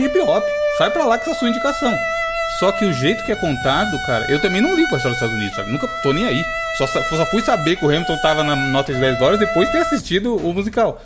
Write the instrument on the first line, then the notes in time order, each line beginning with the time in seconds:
violin
0.00 D5
1.10 E5
3.32 F#5
5.52 E5
7.75 F#5
8.91 E5